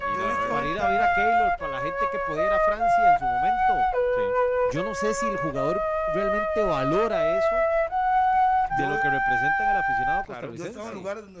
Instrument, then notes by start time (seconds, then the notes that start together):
flute
0.00 C#5
0.79 F5
1.59 C#5
2.35 D#5
2.78 F5
3.19 F#5
3.93 B4
4.74 C#5
5.53 D#5
7.09 E5
7.89 F#5
8.69 G5